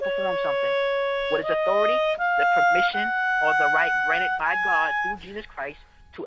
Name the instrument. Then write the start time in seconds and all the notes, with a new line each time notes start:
clarinet
0.00 C#5
1.42 D#5
2.17 F5
2.92 F#5
4.43 G#5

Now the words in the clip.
perform something. What is authority? The permission or the right granted by God through Jesus Christ to